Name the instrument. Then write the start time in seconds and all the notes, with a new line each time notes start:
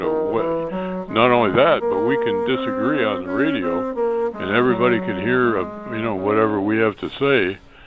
bassoon
0.00 D#3
0.35 E3
0.70 F#3
1.06 G#3
1.79 A#3
2.51 C4
3.24 C#4
3.60 C4
3.94 A#3
4.32 G#3
4.67 F#3
5.42 G#3
6.13 C#3